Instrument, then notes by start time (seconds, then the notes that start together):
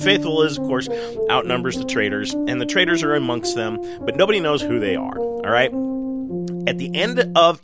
tuba
0.00 D4
0.55 C4
0.86 A#3
1.15 A3
1.43 F3
1.73 C4
2.30 D4
2.84 E4
3.42 F4
4.00 C#4
4.58 D4
4.84 C4
5.14 A#3
5.71 C4
6.28 F3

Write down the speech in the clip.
faithful is, of course, outnumbers the traitors, and the traitors are amongst them, but nobody knows who they are. All right. At the end of